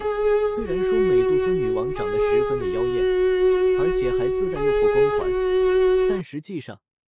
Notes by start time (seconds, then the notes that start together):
0.00 G#4
0.65 F#4
1.95 G#4
2.60 F#4
4.55 G#4
5.21 F#4